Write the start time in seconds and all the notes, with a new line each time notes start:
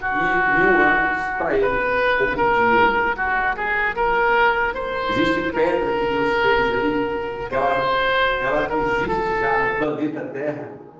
0.00 F#4
1.61 B4
2.36 A#4
3.16 F#4
3.56 G#4
3.95 A#4
4.74 C5
5.53 A#4
7.50 C5
8.69 A#4
9.07 A4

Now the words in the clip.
e mil anos para ele como um dia. Existe pedra que Deus fez aí, que ela, ela existe já no planeta Terra